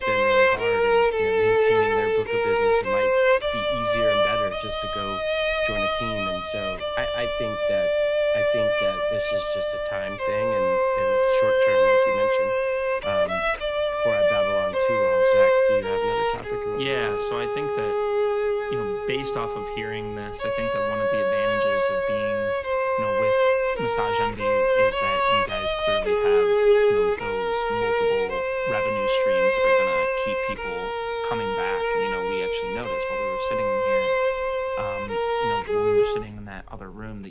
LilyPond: \new Staff \with { instrumentName = "violin" } { \time 4/4 \tempo 4 = 53 c''8 ais'8 a'4 ais'8 c''8 d''4 | dis''2 d''2~ | d''4 c''2~ c''8 d''16 e''16 | d''4 c''4 ais'8 gis'4.~ |
gis'2 cis''2 | c''4 ais'8 c''8 cis''8 dis''8 gis'4 | ais'4 c''2 ais'4~ | ais'4 c''2 ais'8 gis'8 | }